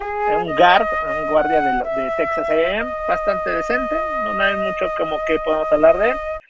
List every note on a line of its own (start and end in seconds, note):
0.00 0.44 G#4
0.46 1.36 D#5
1.36 1.82 F#5
1.83 2.75 E5
2.77 6.40 D#5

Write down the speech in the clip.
eh, un guard, un guardia de, de Texas A&M, bastante decente, no hay mucho como que podemos hablar de él.